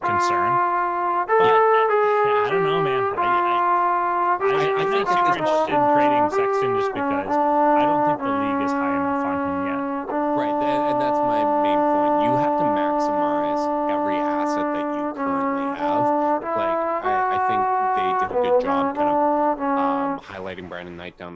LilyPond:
\new Staff \with { instrumentName = "trombone" } { \time 4/4 \tempo 4 = 95 f'2 a'4 gis'4 | g'4 f'2 g'4 | f'8 dis'8 d'4 g'4 cis'8 d'8~ | d'4 cis'2. |
d'1~ | d'1 | cis'4 d'4 e'4 fis'4~ | fis'4 b8 cis'8 d'4 cis'4 | }